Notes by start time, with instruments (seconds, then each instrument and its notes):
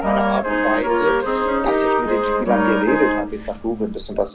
0.00 bassoon G3, clarinet A#3, oboe A#4, flute D#5
0.23 flute C#5
0.42 bassoon G#3, clarinet D#4, oboe G#4, flute C5
0.81 bassoon A#3, clarinet F4, oboe A#4, flute C#5
1.04 clarinet G4
1.21 bassoon C4, oboe D#4, clarinet G#4, flute C5
1.45 bassoon C#4
1.63 bassoon D#4, clarinet G4, flute A#4
2.04 bassoon G#3, clarinet G#4, flute C5
2.44 bassoon G3, clarinet D#4, oboe A#4, flute C#5
2.85 bassoon G#3, oboe G#4, flute C5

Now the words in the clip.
einer Art und Weise, dass ich mit den Spielern geredet habe. Ich sage, du, wir müssen was